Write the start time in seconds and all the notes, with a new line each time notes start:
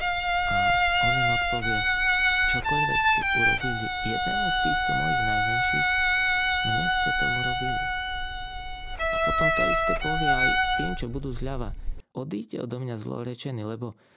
0.00 F5
1.61 F#5
2.64 A5
3.22 G5
3.60 F#5
8.99 E5
10.00 F#5